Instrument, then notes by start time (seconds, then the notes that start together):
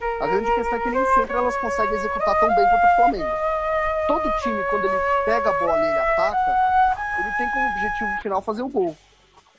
flute
0.00 A#4
0.93 C5
1.28 C#5
2.19 D#5
2.48 F5
3.17 D#5
4.41 C#5
5.66 E5
6.31 F#5
6.95 G#5